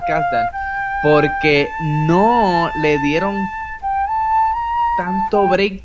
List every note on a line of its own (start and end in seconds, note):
0.00 0.50 F5
0.52 1.53 G5
1.53 3.80 A5
3.81 4.06 G5
4.07 4.52 A5
4.52 5.03 A#5
5.04 5.30 A5
5.32 5.55 G5